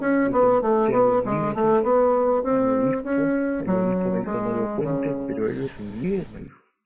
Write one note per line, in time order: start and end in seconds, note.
0.00 0.30 C#4
0.32 0.61 B3
0.61 0.91 A3
0.91 1.21 B3
1.25 1.54 G#3
1.54 1.82 A3
1.82 2.43 B3
2.43 3.03 C4
3.03 3.64 C#4
3.66 4.24 F#3
4.24 4.81 G#3
4.81 5.42 C#3